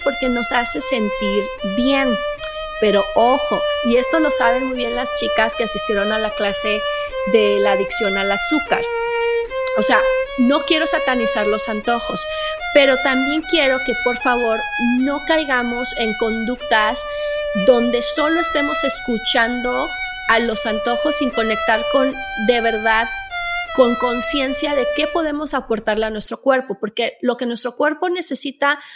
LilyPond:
\new Staff \with { instrumentName = "violin" } { \time 4/4 \tempo 4 = 76 f''4 c''4 d''4 dis''4 | d''4 c''4 d''4 dis''4 | d''4 c''4 f''4 ais'4 | c''4 cis''2 dis''4 |
f''4 fis''4 gis''4 fis''4~ | fis''4 d''2 e''4 | fis''2 d''4 e''8 d''8 | g''4. f''8 e''4 d''4 | }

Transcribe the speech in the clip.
Porque nos hace sentir bien. Pero ojo, y esto lo saben muy bien las chicas que asistieron a la clase de la adicción al azúcar. O sea, no quiero satanizar los antojos, pero también quiero que por favor no caigamos en conductas donde solo estemos escuchando a los antojos sin conectar con de verdad con conciencia de qué podemos aportarle a nuestro cuerpo, porque lo que nuestro cuerpo necesita